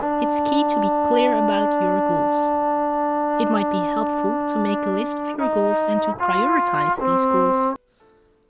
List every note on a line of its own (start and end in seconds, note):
0.00 5.38 D4
5.38 6.16 D#4
6.19 6.97 F4
7.00 7.76 C4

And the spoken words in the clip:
it's key to be clear about your goals. It might be helpful to make a list of your goals and to prioritize these goals.